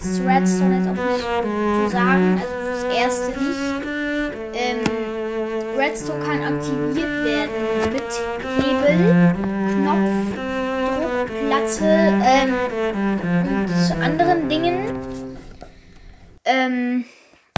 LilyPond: \new Staff \with { instrumentName = "cello" } { \time 4/4 \tempo 4 = 125 fis2 b8 ais8 gis4 | fis4 b2 cis'4 | d'4 a2.~ | a8 d2 d'4 a8~ |
a8 ais4 c'4 f4 g8~ | g4. c'4. b8 a8~ | a8 g4 c'8 b8 a8 g8 f8 | g8 f8 e8 d8 c2 | }